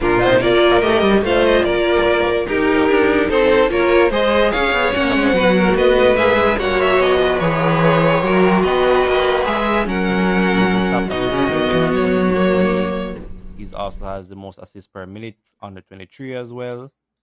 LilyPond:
<<
  \new Staff \with { instrumentName = "violin" } { \time 4/4 \tempo 4 = 146 ais'8 c''8 d''4 dis''4 f''8 dis''8 | d''2 ais'2 | c''4 cis''4 dis''4 f''4 | fis''2 dis''4 e''4 |
fis''8 e''8 dis''4 cis''2~ | cis''4 dis''2 e''4 | fis''2. dis''4~ | dis''4 cis''2. | }
  \new Staff \with { instrumentName = "violin" } { \time 4/4 f'4 ais'2 c''4 | ais'2 g'2 | a'4 ais'4 c''4 cis''4~ | cis''4 b'8 ais'8 b'2 |
cis''4. b'2~ b'8 | ais'4 b'2. | ais'2. fis'4~ | fis'1 | }
  \new Staff \with { instrumentName = "viola" } { \time 4/4 d'8 dis'8 f'4 g'4 f'4~ | f'2 dis'2~ | dis'4 f'4 gis'2 | cis'4 fis'2 gis'4 |
fis'2 gis'2 | fis'2. gis'4 | cis'2. dis'8 cis'8 | b2 ais2 | }
  \new Staff \with { instrumentName = "cello" } { \time 4/4 ais,4 ais4 a8 g8 a4 | ais2 dis'4 d'4 | c'4 ais4 gis4 cis'8 b8 | ais8 gis8 fis4 b4 ais8 gis8 |
ais4 b4 e2 | fis4 b4 ais4 gis4 | fis2. b,8 cis8 | dis8 e8 fis2. | }
>>